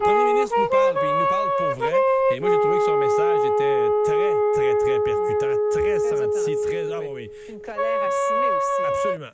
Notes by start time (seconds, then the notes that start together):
0.00 G#4
0.50 A#4
0.69 C5
0.92 C#5
1.79 A#4
1.90 C5
2.37 G#4
7.75 C#5